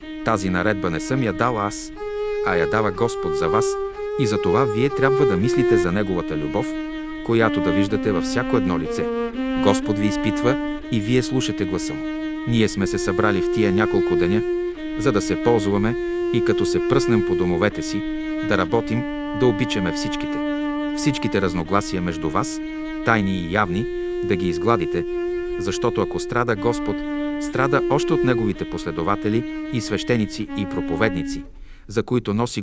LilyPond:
\new Staff \with { instrumentName = "viola" } { \time 4/4 \tempo 4 = 61 dis'2 gis'4 g'4 | gis'4 g'8 f'8 dis'4. d'8 | c'4 ais8 c'8 d'4 dis'4~ | dis'4 f'2 dis'4 |
f'2 dis'4 d'4~ | d'2 dis'2 | f'2. d'4 | f'4 dis'2 cis'4 | }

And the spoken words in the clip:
Тази наредба не съм я дала аз, а я дава Господ за вас и за това вие трябва да мислите за Неговата любов, която да виждате във всяко едно лице. Господ ви изпитва и вие слушате гласа му. Ние сме се събрали в тия няколко деня, за да се ползваме и като се пръснем по домовете си, да работим, да обичаме всичките. Всичките разногласия между вас, тайни и явни, да ги изгладите, защото ако страда Господ, страда още от Неговите последователи и свещеници и проповедници, за които носи